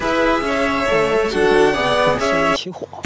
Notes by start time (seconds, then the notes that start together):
0.00 E4 G#4 B4 E5
0.41 C#4 C#5
0.87 A3 A4
1.31 D4 F#4 A4 F#5
1.72 B3 G#4 D5
2.19 C#4 C#5 E5